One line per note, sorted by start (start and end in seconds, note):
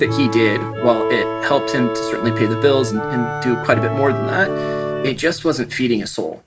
0.00 0.76 A2
0.00 0.76 C#4
0.00 0.72 E4
0.00 0.71 A4
0.71 2.22 A3
0.71 2.93 E4
0.71 4.02 A4
0.71 2.91 C#5
2.22 2.94 A2
2.93 3.68 D3
2.93 3.66 D4
2.93 3.66 F#5
3.68 4.41 A2
3.68 4.39 C#4
3.68 4.39 E5
4.04 4.39 G4
4.39 5.14 D3
4.39 5.13 A3
4.39 5.12 F#4
4.39 5.13 D5